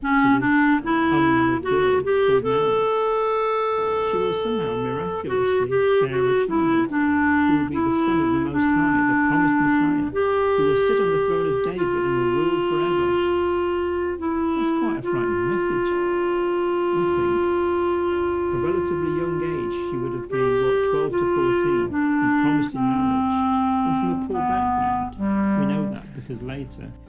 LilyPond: \new Staff \with { instrumentName = "clarinet" } { \time 4/4 \tempo 4 = 74 cis'8 d'8 e'4 fis'8 g'8 a'4~ | a'2~ a'8 fis'8 g'8 fis'8 | e'8 d'4 e'4 d'4.~ | d'8 g'2 f'4.~ |
f'4. e'4 f'4.~ | f'1~ | f'4 g'4 f'4 d'4 | c'2 b4 g4 | }